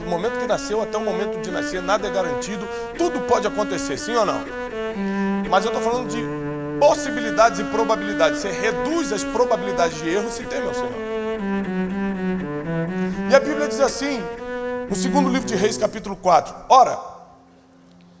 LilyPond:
\new Staff \with { instrumentName = "cello" } { \time 4/4 \tempo 4 = 121 a8 b8 cis'8 a4. d'8 cis'8 | b4 ais4 b4 cis'4 | d'8 cis'8 b8 a8 g4 a4 | d2 d'4 cis'4 |
d'4 b4 cis'4 b4 | ais4 b4 a4 g8 fis8 | g8 fis8 d8 e8 fis8 g8 a4 | ais4 b4 fis4 b,4 | }